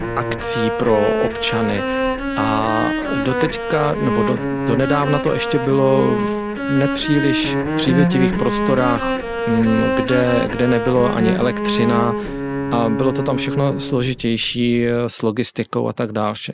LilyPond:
\new Staff \with { instrumentName = "cello" } { \time 4/4 \tempo 4 = 137 ais,4 ais4 a4 ais4 | c'4 cis'4 dis'4 cis'8 b8 | ais4 gis4 cis4 cis'8 c'8 | ais4 gis2 cis'4 |
dis'4 cis8 dis8 f8 fis8 gis4 | cis'8 c'8 ais4 c'4 cis'8 c'8 | ais4 gis8 fis8 gis2 | cis1 | }